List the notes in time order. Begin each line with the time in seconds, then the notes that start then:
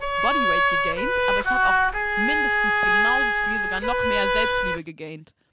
0.00 C#5
0.96 B4
1.44 F#4
1.93 G#4
3.82 B4